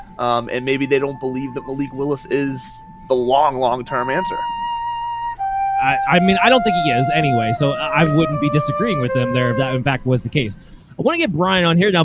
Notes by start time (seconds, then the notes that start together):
0.00 A5
3.87 A#5
5.38 G5
6.11 F5
7.58 D#5
8.32 D5
9.07 C5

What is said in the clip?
um, and maybe they don't believe that Malik Willis is the long long term answer. I, I mean, I don't think he is anyway, so I wouldn't be disagreeing with him there if that in fact was the case. I want to get Brian on here now.